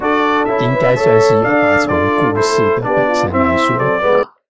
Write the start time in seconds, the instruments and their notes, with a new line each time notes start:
0.00 tuba D4, trombone F#4, horn A4, trumpet D5
0.45 tuba C#4, trombone E4, trumpet E5
0.72 horn B4
0.95 tuba A3, trombone A4, horn C#5
1.42 tuba D4, horn D5, trumpet F5
1.87 trombone F4, horn A4, trumpet D5
2.34 tuba A3, trombone E4, trumpet C5
2.81 tuba B3, trombone D4, horn G4, trumpet D5
3.08 horn F4
3.29 trombone C4, tuba C4, horn E4, trumpet E5
3.77 tuba F#3, horn A4, trumpet D5
4.01 tuba G#3, trombone B3, horn B4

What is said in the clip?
应该算是有吧。从故事的本身来说，好，